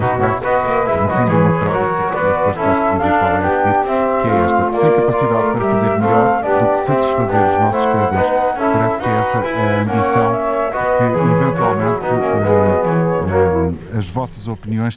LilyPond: <<
  \new Staff \with { instrumentName = "flute" } { \time 4/4 \tempo 4 = 140 b'8 cis''8 dis''4 e''8 dis''8 cis''4~ | cis''4 d''4 e''4 f''4 | g''4 e''4 f''4 d''4~ | d''4 e''4 f''4 d''4 |
e''4 g''4 fis''2 | e''4 fis''4 gis''4 fis''4 | e''4 dis''4 cis''2 | dis''2 cis''2 | }
  \new Staff \with { instrumentName = "saxophone" } { \time 4/4 fis'4 b'2. | ais'4 b'4 a'2 | g'2 f'2 | ais'2 a'4 g'4~ |
g'2 c''4 b'4 | a'4 b'2 cis''4~ | cis''4 b'2 ais'8 gis'8 | fis'4 gis'2 fis'8 e'8 | }
  \new Staff \with { instrumentName = "trombone" } { \time 4/4 dis'8 e'8 fis'4 e'8 fis'8 gis'4 | fis'2 e'4 d'4~ | d'4 c'2 ais4 | f'4 g'4 c'4 d'4 |
c'4 d'4 e'4 dis'4 | e'4 fis'4 e'4 cis'4~ | cis'4 fis'4 gis'4 fis'8 e'8 | dis'8 cis'8 b2 ais4 | }
  \new Staff \with { instrumentName = "double bass" } { \time 4/4 b,4 b8 ais8 gis8 fis8 e4 | fis4 b4 cis'4 d'4 | b4 c'4 a4 ais4~ | ais8 a8 g4 a4 b4 |
c'4 b4 a4 b4 | cis'4 dis'4 e'4 ais4~ | ais4 b4 e4 fis4 | b8 ais8 gis8 fis8 e4 fis4 | }
>>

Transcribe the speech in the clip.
Expresso, no fim de uma crónica, e eu depois posso dizer qual é a seguir, que é esta: sem capacidade para fazer melhor do que satisfazer os nossos criadores. Parece que é essa a ambição que eventualmente as vossas opiniões